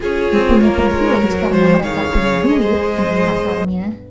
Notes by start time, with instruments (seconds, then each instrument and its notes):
0.00 cello C#4, viola F4, violin G#4 C#5
0.32 cello C4
0.61 cello A#3, violin A#4
0.90 cello G#3
1.22 cello F#3, viola F#4
1.51 cello F3, violin C5
1.80 cello D#3, viola G#4, violin C#5 F5
2.16 cello C#3
2.43 cello G#3, violin D#5
2.60 violin C5